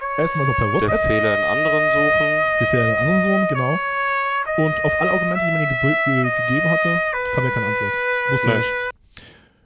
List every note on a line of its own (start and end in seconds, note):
0.00 0.87 C#5
0.87 3.54 D#5
3.54 4.44 C#5
4.45 5.34 D#5
5.34 6.23 E5
6.23 7.12 D#5
7.12 8.91 B4